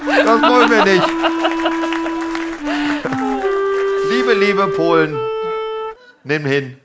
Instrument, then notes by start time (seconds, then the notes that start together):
clarinet
0.00 D4
0.86 E4
2.58 D4
3.03 C4
3.40 G4
5.08 A4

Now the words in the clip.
das wollen wir nicht. Liebe, liebe Polen, nimm hin.